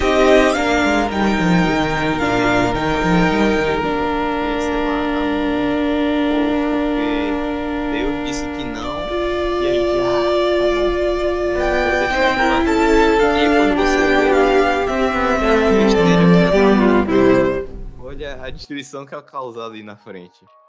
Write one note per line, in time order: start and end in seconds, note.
0.00 0.55 C4
0.00 0.54 D#4
0.00 0.55 G4
0.00 0.52 D#5
0.52 0.83 A#3
0.52 1.09 D4
0.52 8.81 A#4
0.52 1.07 F5
0.83 1.10 G#3
1.10 1.38 G3
1.10 2.19 D#4
1.10 2.18 G5
1.39 1.66 F3
1.66 2.20 D#3
2.18 2.74 A#2
2.18 2.74 D4
2.18 2.74 F5
2.74 3.01 D#3
2.74 3.82 D#4
2.74 3.84 G5
3.03 3.29 F3
3.29 3.56 G3
3.59 3.85 D#3
3.82 11.55 A#3
3.82 9.05 D4
3.82 11.54 F5
8.83 12.13 D5
9.08 12.10 F4
11.55 12.10 B3
11.55 12.66 G5
12.10 12.64 C4
12.10 12.38 D#4
12.10 12.37 C5
12.37 13.20 E4
12.37 12.64 A#4
12.64 13.19 C#4
12.64 13.74 A4
12.64 13.19 A5
13.19 14.85 D4
13.19 13.77 D4
13.19 13.74 F5
13.74 14.87 B3
13.74 15.39 G4
13.74 14.32 G5
14.32 14.86 F5
14.86 16.52 C4
14.86 15.13 C4
14.86 15.94 E5
15.13 15.39 B3
15.39 15.67 A3
15.39 16.51 A4
15.69 15.96 G3
15.94 16.50 F3
15.94 17.04 D5
16.50 17.05 G3
16.50 17.08 B3
16.50 16.78 G4
16.78 17.06 F4
17.06 17.61 C3
17.06 17.64 G3
17.06 17.61 E4
17.06 17.65 C5